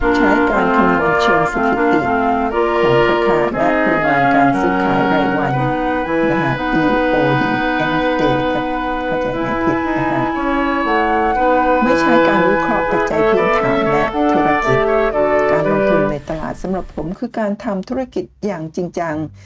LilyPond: <<
  \new Staff \with { instrumentName = "flute" } { \time 4/4 \tempo 4 = 119 ais'4 c''4 d''4 f''4~ | f''4 d''2 dis''4 | f''4 fis''2. | gis''4 fis''2.~ |
fis''2~ fis''8 gis''4.~ | gis''4. fis''2 gis''8~ | gis''2 e''2 | fis''4 e''4 d''2 | }
  \new Staff \with { instrumentName = "oboe" } { \time 4/4 f'1~ | f'4 ais'2 gis'4~ | gis'4 ais'2 b'4~ | b'1~ |
b'1~ | b'8 cis''2 b'4.~ | b'2 cis''8 d''8 e''8 cis''8 | a'8 d''4 cis''8 a'4 b'4 | }
  \new Staff \with { instrumentName = "clarinet" } { \time 4/4 d'4 c'4 ais4 c'8 d'8 | c'4 f'2 dis'4 | cis'2. dis'4 | e'4 dis'2.~ |
dis'2~ dis'8 e'4.~ | e'2~ e'8 dis'4 e'8~ | e'4. gis'8 a'2~ | a'4 g'4 fis'4 g'4 | }
  \new Staff \with { instrumentName = "bassoon" } { \time 4/4 ais4 a4 ais4 a8 ais8 | a4 ais2 c'4 | cis'4 fis2 b4 | e4 b2.~ |
b2~ b8 e'4 dis'8~ | dis'8 cis'4 a4 b4 e8~ | e4. e'8 a8 b8 cis'8 a8 | d'4 a4 d4 g4 | }
>>